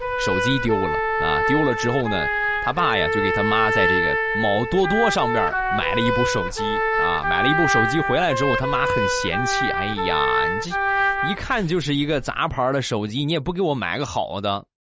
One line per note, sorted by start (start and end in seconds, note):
0.00 0.68 B4
0.68 2.03 A4
2.03 2.72 G#4
2.75 4.82 A4
4.82 5.16 G4
5.18 5.50 A4
5.50 5.81 F#4
5.81 6.50 B4
6.55 7.21 A4
7.21 8.25 G4
8.28 8.61 C5
8.61 9.30 B4
9.31 9.96 G4
9.96 10.65 A4
10.70 11.39 G4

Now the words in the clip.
手机丢了啊！丢了之后呢，他爸呀就给他妈在这个某多多上边买了一部手机啊，买了一部手机回来之后，他妈很嫌弃，哎呀，你这一看就是一个杂牌的手机，你也不给我买个好的。